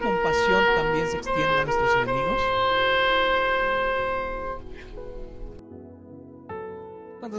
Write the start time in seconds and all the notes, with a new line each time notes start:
0.00 A#4
1.25 C5
1.66 A#4
2.06 C5